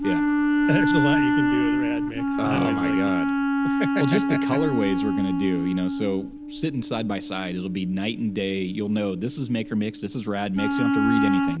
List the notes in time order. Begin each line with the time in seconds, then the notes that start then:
0.00 D4
2.14 C#4
6.33 D4
10.55 C#4